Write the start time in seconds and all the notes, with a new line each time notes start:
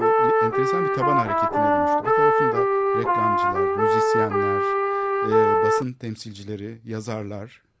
0.00 A4
0.52 G4
1.00 F4
1.26 E4
1.53 D4
2.05 A4
2.53 G4
3.06 F4
3.54 G4
3.77 A4
4.30 G4
5.31 A4